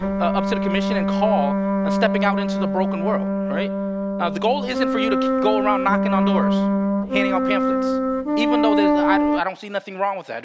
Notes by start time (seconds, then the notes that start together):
0.00 G3
4.71 C4
5.87 G3
7.08 C4
8.24 D4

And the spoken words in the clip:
uh, up to the commission and call and stepping out into the broken world, right? Uh, the goal isn't for you to go around knocking on doors, handing out pamphlets. Even though there's, I, I don't see nothing wrong with that.